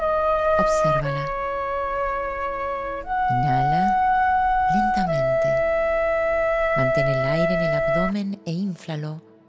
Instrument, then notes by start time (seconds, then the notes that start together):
flute
0.00 D#5
1.02 C#5
3.03 F#5
5.06 E5